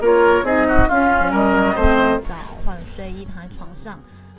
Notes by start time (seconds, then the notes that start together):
0.00 A#3 F4 A#4 C#5
0.42 C4 D#4 G#4 D#5
0.67 F#4
0.88 C#4 F4 F5
1.30 G3 A#4 D#5
1.75 A3 C4 C5